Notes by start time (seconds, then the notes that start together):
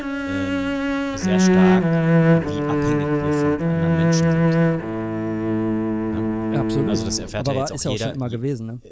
0.00 C#4
1.22 F#3
1.81 E3
2.43 D3
3.59 E3
4.81 A2